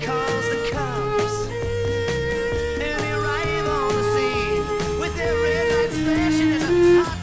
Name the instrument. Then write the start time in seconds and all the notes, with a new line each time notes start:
viola
0.01 A#4
0.74 G#4
1.50 A#4
2.93 G#4
5.19 A#4
5.91 D#4
6.67 F4